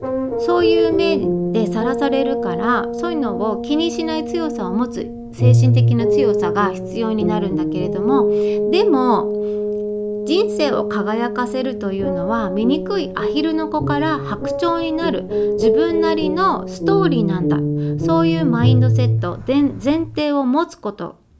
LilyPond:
\new Staff \with { instrumentName = "tuba" } { \time 4/4 \tempo 4 = 100 c'8 ais8 a8 g8 f4 ais4~ | ais1~ | ais4 ais,4 gis4 fis4 | f8 dis8 gis2.~ |
gis1 | cis'4 fis4 gis4 cis4 | cis'4 fis8 gis8 a8 gis8 fis4 | e4 d4 e4 a,4 | }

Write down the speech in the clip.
そういう目でさらされるからそういうのを気にしない強さを持つ精神的な強さが必要になるんだけれどもでも人生を輝かせるというのは醜いアヒルの子から白鳥になる自分なりのストーリーなんだそういうマインドセット前提を持つこと